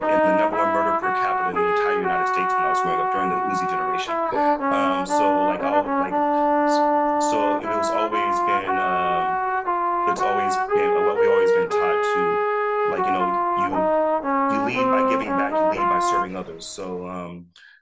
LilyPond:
\new Staff \with { instrumentName = "trombone" } { \time 4/4 \tempo 4 = 118 dis'4 e'4 fis'4 gis'4 | fis'1 | e'8 d'8 cis'4 d'4 cis'16 d'16 cis'8 | d'2. e'4 |
f'4 fis'2 f'4 | fis'4 gis'4 ais'4 gis'4~ | gis'4. fis'8 f'4 dis'4 | cis'4 c'4 cis'8 dis'8 f'4 | }